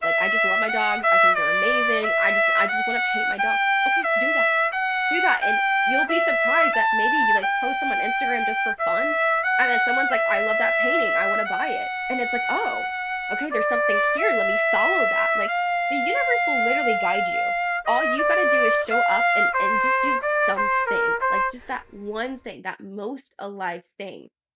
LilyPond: \new Staff \with { instrumentName = "trumpet" } { \time 4/4 \tempo 4 = 89 e''4 fis''8 e''8 d''4 e''4 | fis''4 g''4 e''4 fis''4 | g''4 e''4 a''4 g''4~ | g''4 e''4 fis''4 e''4~ |
e''4 fis''2. | d''4 e''2 f''4~ | f''2~ f''8 dis''8 d''4 | f''4 c''4 d''8 c''8 ais'8 c''8 | }